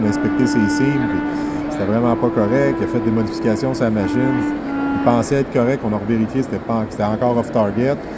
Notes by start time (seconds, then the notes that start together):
0.00 D4
1.97 E4
3.95 D4
4.61 C#4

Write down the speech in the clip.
On a inspecté ses puis c'était vraiment pas correct. Il a fait des modifications sur la machine. Il pensait être correct. On a revérifié, c'était, pas, c'était encore off target.